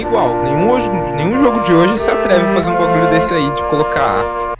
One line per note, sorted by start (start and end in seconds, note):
0.00 1.31 A#2
0.00 1.31 D4
0.00 1.30 F4
0.00 1.31 A#4
1.31 1.97 A#3
1.31 1.96 F4
1.31 2.64 A#4
1.31 1.96 D5
1.97 2.30 A3
1.97 2.63 G4
1.97 2.63 E5
2.30 2.63 G3
2.63 3.28 A3
2.63 4.55 F4
2.63 3.30 C5
2.63 3.28 F5
3.29 4.55 A#3
3.29 4.55 A#4
3.29 4.55 D5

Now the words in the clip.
igual. Nenhum, hoje, nenhum jogo de hoje se atreve a fazer um bagulho desse aí, de colocar